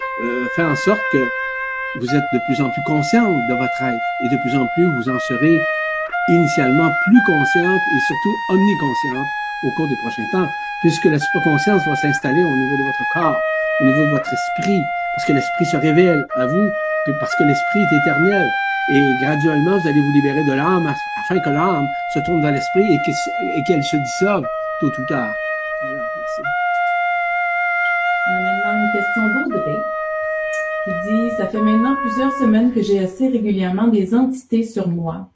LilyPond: \new Staff \with { instrumentName = "trumpet" } { \time 4/4 \tempo 4 = 59 c''2 f''2~ | f''4 dis''4 f''4 g''8 gis''8 | ais''4 gis''2 g''4 | gis''4 dis''4 f''2 |
dis''4 f''4 g''4 gis''4~ | gis''4 f''2. | dis''2 f''2~ | f''4 dis''2 cis''4 | }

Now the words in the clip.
euh, fait en sorte que vous êtes de plus en plus consciente de votre être et de plus en plus vous en serez initialement plus consciente et surtout omniconsciente au cours des prochains temps, puisque la supraconscience va s'installer au niveau de votre corps, au niveau de votre esprit, parce que l'esprit se révèle à vous, puis parce que l'esprit est éternel. Et graduellement, vous allez vous libérer de l'âme afin que l'âme se tourne dans l'esprit et qu'elle se dissolve tôt ou tard. Voilà, merci. On a maintenant une question d'Audrey qui dit Ça fait maintenant plusieurs semaines que j'ai assez régulièrement des entités sur moi